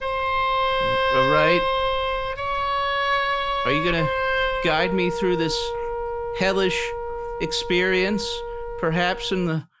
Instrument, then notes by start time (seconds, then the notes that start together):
oboe
0.00 C5
2.36 C#5
3.97 C5
4.75 A#4